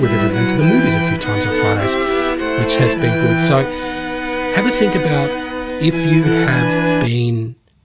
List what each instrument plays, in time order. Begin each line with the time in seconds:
0.00 cello G3, viola E4, violin B4 E5
0.31 cello F#3, violin F#5
0.58 cello E3, violin G5
1.20 cello B3, viola D#4, violin F#5
1.48 violin A4
1.76 cello C4, viola E4, violin G4 E5
2.09 cello B3
2.38 cello A3, violin C5 F#5
2.69 violin G5
2.83 violin A5
2.95 cello E3, violin B4 G5
3.53 cello B3, viola D#4, violin F#5
5.92 cello E3, viola E4, violin G#5
6.21 violin A4 F#5
6.48 viola D4, violin B4 G#5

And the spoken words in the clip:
We've even been to the movies a few times on Fridays, which has been good. So have a think about if you have been